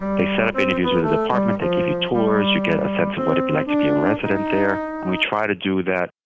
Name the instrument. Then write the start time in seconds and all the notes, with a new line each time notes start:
bassoon
0.00 G3
0.53 C4
0.83 B3
1.02 A3
1.31 G3
1.59 F3
2.12 G3
3.15 C4
3.66 D4
4.22 D#4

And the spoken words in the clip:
They set up interviews with the department, they give you tours, you get a sense of what it'd be like to be a resident there. And we try to do that